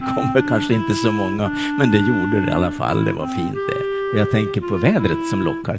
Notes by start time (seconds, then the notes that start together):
0.00 C4
0.35 D4
0.70 E4
1.41 D4
2.83 E4
3.17 C4
3.52 G4
4.59 F4
4.95 E4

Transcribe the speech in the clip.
kommer kanske inte så många, men det gjorde det i alla fall. Det var fint det. Jag tänker på vädret som lockar